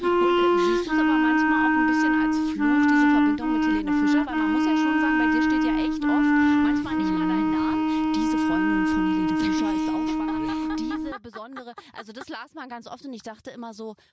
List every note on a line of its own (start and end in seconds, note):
0.00 0.85 F4
0.85 2.56 D#4
2.56 3.38 D4
3.38 3.81 D#4
3.83 4.25 D4
4.29 5.98 D#4
5.98 6.84 D4
6.85 11.12 D#4